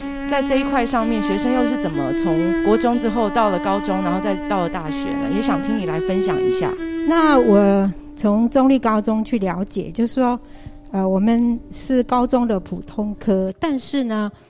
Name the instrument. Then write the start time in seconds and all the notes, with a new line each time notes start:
viola
0.00 C#4
0.99 D4
1.93 E4
2.91 D4
4.85 C#4
5.79 F#4
6.77 E4
7.74 D4